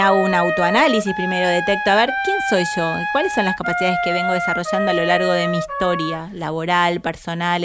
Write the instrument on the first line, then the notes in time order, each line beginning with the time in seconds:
trumpet
0.00 D#5
1.05 G#5
2.07 G5
2.55 G#5
3.63 F5
4.64 D#5
5.68 C#5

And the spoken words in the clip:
hago un autoanálisis primero, detecto a ver quién soy yo, cuáles son las capacidades que vengo desarrollando a lo largo de mi historia laboral, personal,